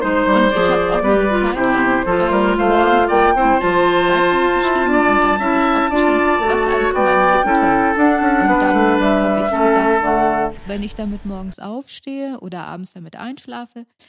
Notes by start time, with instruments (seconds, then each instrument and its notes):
0.00 bassoon G#3, clarinet D#4, flute C5, oboe C5
0.26 bassoon G3
0.50 bassoon F3, clarinet G#4, flute D5
1.01 bassoon G3, clarinet G4, oboe B4
1.30 clarinet F4
1.53 bassoon C3, clarinet E4, oboe G4, flute C5
2.05 bassoon F3, clarinet F4, oboe A4
2.30 bassoon G3, oboe A#4
2.57 bassoon A3, oboe C5, flute F5
3.07 bassoon A#3, oboe D5, flute G5
3.35 bassoon C4, clarinet E4, oboe C5
3.59 bassoon F3, clarinet F4, flute A5
4.39 bassoon F4
4.62 bassoon E4
4.86 bassoon D4, oboe D5
5.39 bassoon C#4, clarinet E4, oboe E5
5.90 bassoon D4, clarinet F4, oboe D5
6.39 bassoon A3, clarinet F#4
6.68 oboe C#5
6.93 bassoon B3, oboe D5, flute G5
7.43 bassoon C#4, clarinet E4, oboe A4
7.95 clarinet D4, bassoon D4, flute F#5
8.21 bassoon C#4
8.47 bassoon B3, oboe B4
8.72 bassoon A3
8.99 bassoon G3, flute E5
9.48 bassoon A3, clarinet C#4, oboe A4
10.00 bassoon D3, clarinet A3, flute F#5